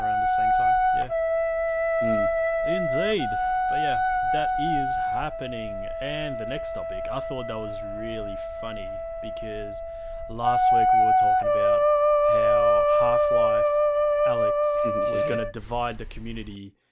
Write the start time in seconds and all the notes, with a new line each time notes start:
0.00 F#5
1.08 E5
3.16 F#5
5.21 E5
10.39 F#5
11.41 D5